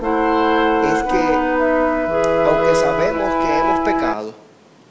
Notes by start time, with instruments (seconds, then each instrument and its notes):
0.00 bassoon A3, clarinet E4, oboe C5, flute F#5
1.04 bassoon B3, clarinet D#4, oboe B4
1.58 flute E5
2.06 bassoon E3, clarinet G#4
3.09 clarinet E4, bassoon E4, flute G#5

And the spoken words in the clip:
es que aunque sabemos que hemos pecado